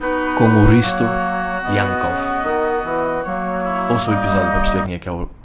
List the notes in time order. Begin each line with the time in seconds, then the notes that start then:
0.00 B3 D#4 F#4 B4
0.80 F#3 A#3 C#5
1.61 B2 B3 D#5
2.03 C#3
2.43 D#3
2.84 E3
3.23 F#3 A#3 C#5
3.64 E4
4.05 G3 D#4 D#5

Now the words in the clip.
com o Risto Yankov. Ouça o episódio para perceber quem é que é o,